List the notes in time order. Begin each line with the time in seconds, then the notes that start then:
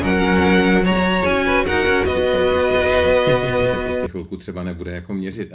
0.00 F#3 C#4 A#4 F#5
0.83 F#4 C#5 A#5
1.24 C#4 G#5
1.45 B4
1.65 D#4 A#4 F#5
1.86 C#4
2.05 B3 B4 D#5